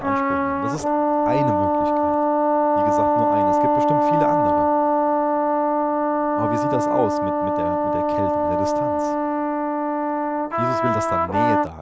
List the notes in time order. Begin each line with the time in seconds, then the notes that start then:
0.00 C#4
0.79 D4
10.51 E4
11.32 D4